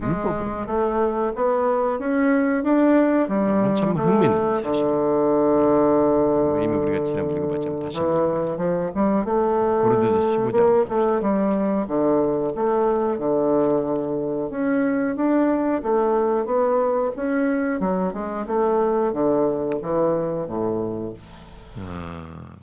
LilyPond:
\new Staff \with { instrumentName = "bassoon" } { \time 4/4 \tempo 4 = 91 gis4 a4 b4 cis'4 | d'4 g4 a4 d4~ | d1 | e4 f8 g8 a2 |
ais8 a8 g4 d4 a4 | d2 cis'4 d'4 | a4 b4 cis'4 fis8 gis8 | a4 d4 e4 a,4 | }